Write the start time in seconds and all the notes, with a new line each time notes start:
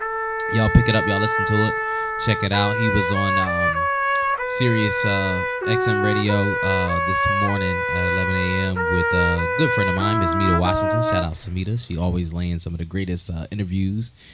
0.00 A4
2.52 B4
3.13 C#5
3.45 D5
3.74 C#5
4.38 B4
5.61 F#4
6.27 B4
6.88 C#5
7.47 B4
8.75 A#4
9.37 B4
10.00 E4
10.65 D#4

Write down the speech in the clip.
y'all pick it up. Y'all listen to it. Check it out. He was on um, Sirius uh, XM Radio uh, this morning at 11 a.m. with a good friend of mine, Ms. Mita Washington. Shout outs to Mita. She always lands some of the greatest uh, interviews